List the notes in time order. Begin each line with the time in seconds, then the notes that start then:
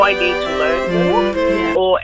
0.00 B3 G4 D5 G5
0.42 C4 E5
0.68 C5
0.86 F3 F4 D5
1.11 G3 B4
1.33 A3 E4 C5